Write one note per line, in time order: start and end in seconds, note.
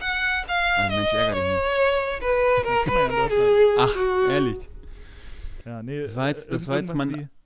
0.00 0.44 F#5
0.48 0.89 F5
0.89 1.32 D#5
1.32 2.20 C#5
2.20 2.64 B4
2.64 2.85 A#4
2.87 3.09 B4
3.09 3.29 A#4
3.29 3.94 G#4
3.94 4.60 F#4